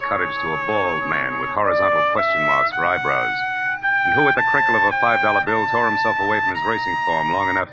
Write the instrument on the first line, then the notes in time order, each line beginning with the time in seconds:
trumpet
0.00 C#5
1.64 D5
2.16 E5
2.71 F#5
3.82 G5
4.36 A5
4.91 G5
5.46 A5
6.54 A#5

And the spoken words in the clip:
cottage to a bald man with horizontal question marks for eyebrows, and who, with the crinkle of a $5 bill, tore himself away from his racing form long enough